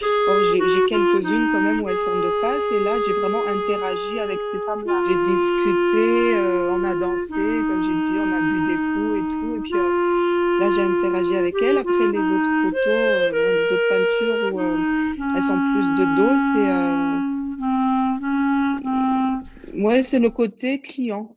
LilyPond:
\new Staff \with { instrumentName = "clarinet" } { \time 4/4 \tempo 4 = 99 gis'4 fis'8 f'8 dis'4 gis'4~ | gis'1 | f'1 | dis'1 |
f'2. g'8 f'8 | dis'4 c''4 ais'2 | dis'4 cis'2.~ | cis'4 c'4 cis'4 c'4 | }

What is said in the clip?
Or, j'ai quelques-unes quand même où elles sont de face. Et là, j'ai vraiment interagi avec ces femmes-là. J'ai discuté, euh, on a dansé, comme j'ai dit, on a bu des coups et tout. Et puis, euh, Là, j'ai interagi avec elle. Après, les autres photos, euh, les autres peintures où elles sont plus de dos, c'est euh, c'est le côté client.